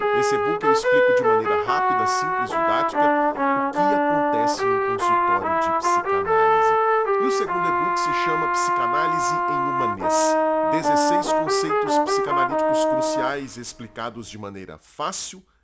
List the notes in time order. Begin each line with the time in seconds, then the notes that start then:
0.00 G#4
0.62 A4
0.83 B4
1.22 A4
1.44 G#4
1.67 F#4
2.51 E4
2.93 D4
3.35 C#4
3.74 D4
4.57 G4
4.99 F4
5.43 E4
5.83 F4
6.04 G4
6.25 A4
7.05 G4
7.48 F4
10.02 D#4
10.83 D4
11.26 D#4
11.46 G4
11.68 G#4
11.87 D4
12.06 G4
12.29 F4
12.50 D#4